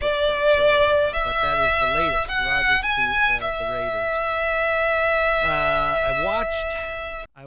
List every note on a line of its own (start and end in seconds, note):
0.01 1.13 D5
1.13 2.27 E5
2.28 2.82 F#5
2.82 3.39 G#5
3.40 7.26 E5